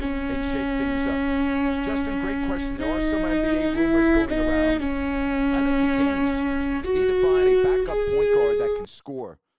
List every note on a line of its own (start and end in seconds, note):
0.00 2.79 C#4
2.79 3.75 D#4
3.75 4.26 E4
4.29 4.79 D#4
4.79 6.83 C#4
6.84 7.85 F#4
7.88 8.85 G#4